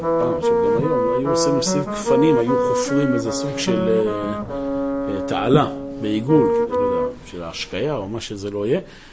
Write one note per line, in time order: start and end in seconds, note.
0.00 0.40 E3
0.40 0.80 A#3
0.80 1.20 B3
1.24 1.64 E3
1.65 1.85 F#3
1.85 2.04 G#3
2.04 2.44 A#3
2.45 2.85 B3
2.85 3.23 C#4
3.23 3.63 C#3
3.65 4.04 F#3
4.04 4.44 G#3
4.47 6.27 C#3
6.27 6.67 A#3
6.69 7.09 B3